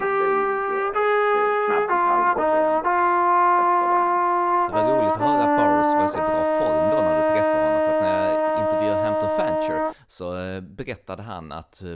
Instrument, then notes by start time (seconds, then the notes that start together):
trombone
0.00 G4
0.94 G#4
1.89 F4
2.38 D#4
2.83 F4
4.72 D#4
5.19 D4
6.14 D#4